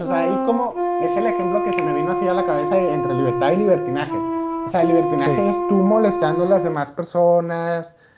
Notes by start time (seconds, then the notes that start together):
0.00 C4
0.70 F4
4.04 E4
4.74 F4